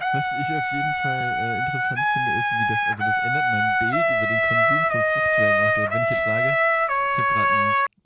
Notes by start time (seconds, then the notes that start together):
0.00 F#5
1.95 G#5
3.00 F#5
3.92 E5
4.90 D#5
5.90 E5
6.88 C#5